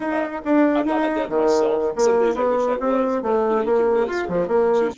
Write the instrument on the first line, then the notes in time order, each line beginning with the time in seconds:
bassoon
0.00 D#4
0.44 D4
0.85 D#4
1.28 D#3
1.95 A#3
2.34 B3
2.80 C4
3.22 A3
3.65 A#3
4.06 F4
4.29 F3
4.47 A#3